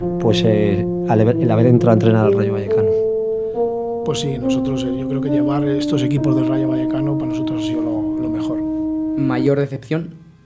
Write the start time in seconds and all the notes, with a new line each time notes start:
0.00 F3
1.30 E3
1.76 F3
2.21 G3
2.66 A3
3.53 A#3
4.41 C4
5.27 D4
6.16 D#4